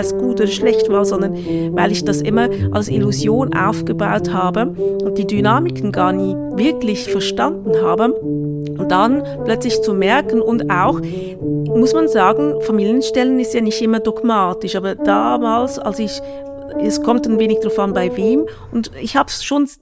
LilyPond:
\new Staff \with { instrumentName = "tuba" } { \time 4/4 \tempo 4 = 104 g4 a8 g8 f8 e8 f8 d8 | g8 g,8 c8 d8 e4~ e16 f8.~ | f16 g4 c4 d'4 b8.~ | b16 g4 a4 d4 d'8 cis'16~ |
cis'16 b8 a8 g8 a8 d8 e8 fis8 d16~ | d16 a2.~ a8.~ | a2 d'4 cis'4~ | cis'4 d'4 a4 b8 a8 | }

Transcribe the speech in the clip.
es gut oder schlecht war, sondern weil ich das immer als Illusion aufgebaut habe und die Dynamiken gar nie wirklich verstanden habe. Und dann plötzlich zu merken und auch, muss man sagen, Familienstellen ist ja nicht immer dogmatisch, aber damals, als ich es kommt ein wenig darauf an, bei wem. Und ich habe es schon